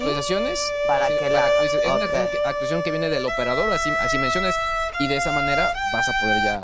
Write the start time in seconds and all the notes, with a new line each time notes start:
0.00 D5
3.27 E5
4.93 F5
5.74 G5